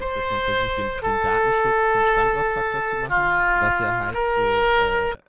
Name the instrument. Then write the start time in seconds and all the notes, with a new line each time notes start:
oboe
0.00 C5
1.02 A4
3.09 F4
4.13 A#4